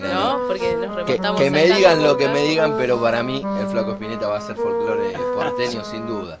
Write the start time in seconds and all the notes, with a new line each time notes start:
0.00 C#4
0.28 B3
0.58 A#3
0.86 G#3
1.16 F#3
1.72 B3
2.55 A3
2.89 G#3
3.41 G3
4.00 G#3
4.56 A#3
5.14 B3
5.71 G#3